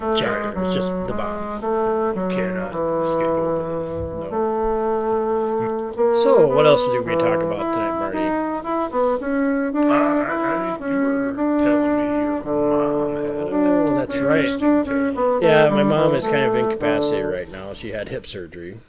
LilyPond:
\new Staff \with { instrumentName = "bassoon" } { \time 4/4 \tempo 4 = 111 a8 gis8 fis4 gis4 a4 | fis4 e2. | a2. ais4 | b4 e4 e'4 dis'4 |
e'8 b8 cis'4 d'4 e'4 | cis'4 d'2 d4~ | d4 d'4 cis'4 d'8 cis'8 | b8 a8 g8 e8 a4 d4 | }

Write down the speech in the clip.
chapter. Right. It's just the bomb. You cannot skip over this. No. So, what else do we talk about tonight, Marty? Uh, I, I think you were telling me your mom had Oh, a that's right. interesting tale, Yeah, my mom is kind of incapacitated right now. She had hip surgery,